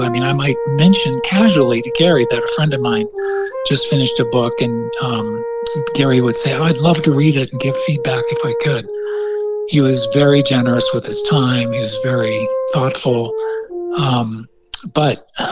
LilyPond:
\new Staff \with { instrumentName = "horn" } { \time 4/4 \tempo 4 = 136 f'4 ais'2 c''4 | ais'2 gis'4 g'4 | c''8 ais'2.~ ais'8~ | ais'1~ |
ais'4 c''4 ais'2 | gis'2 cis''2 | c''4 gis'4 cis''4 c''4~ | c''4. ais'8 a'4 f'4 | }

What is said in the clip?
I mean, I might mention casually to Gary that a friend of mine just finished a book, and um, Gary would say, oh, I'd love to read it and give feedback if I could. He was very generous with his time, he was very thoughtful. Um, but